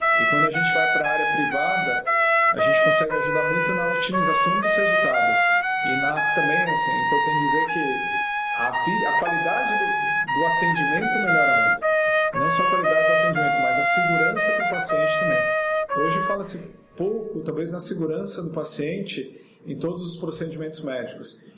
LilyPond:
\new Staff \with { instrumentName = "trumpet" } { \time 4/4 \tempo 4 = 117 e''4 fis''4 gis''4 fis''4 | e''4 dis''4 b'2 | cis''4 dis''4 f''4 fis''4 | gis''4 ais''2 gis''4~ |
gis''4 ais''4 gis''2 | ais''4 gis''8 fis''8 f''4 dis''4 | cis''4 dis''4 f''2 | dis''8 f''16 fis''16 dis''2 cis''4 | }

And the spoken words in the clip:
E quando a gente vai para a área privada, a gente consegue ajudar muito na otimização dos resultados. E na, também assim, é importante dizer que a, vi, a qualidade do, do atendimento melhora muito. E não só a qualidade do atendimento, mas a segurança para o paciente também. Hoje fala-se pouco, talvez, na segurança do paciente em todos os procedimentos médicos.